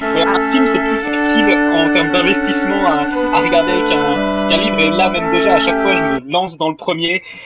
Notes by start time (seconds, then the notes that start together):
0.00 A3 C#4 A4 E5
1.01 D4 F#5
2.07 C#4
3.11 B3 B4
3.66 A3
4.14 G3 E5
5.14 A3 C#4 A4
5.67 G4